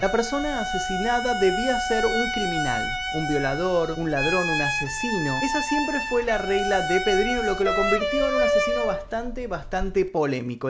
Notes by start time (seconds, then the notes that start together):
0.00 F#5
4.15 G#5
4.85 A5
6.27 F#5
7.64 E5
7.99 D5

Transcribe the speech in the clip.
La persona asesinada debía ser un criminal, un violador, un ladrón, un asesino. Esa siempre fue la regla de Pedrino, lo que lo convirtió en un asesino bastante, bastante polémico.